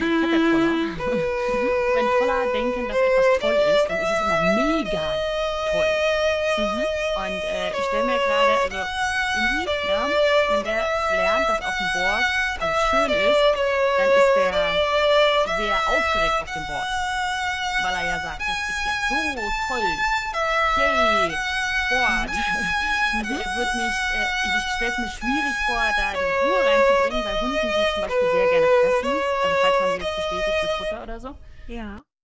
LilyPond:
\new Staff \with { instrumentName = "violin" } { \time 4/4 \tempo 4 = 62 e'4 b'2 c''8 d''8 | e''4 dis''2. | cis''4 fis''4 d''4 e''4 | fis''4 e''8 d''8 cis''4 d''4 |
e''4 fis''2 gis''4 | a''4 e''4 fis''4 gis''4 | fis''2 gis''4 cis''4 | dis''4 b'4 cis''4 dis''4 | }